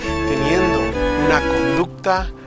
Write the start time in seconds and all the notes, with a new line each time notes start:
0.00 A3 E4 C#5 A5
0.92 B3 D4 B4 G#5
1.38 C#4 E4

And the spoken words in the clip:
Teniendo una conducta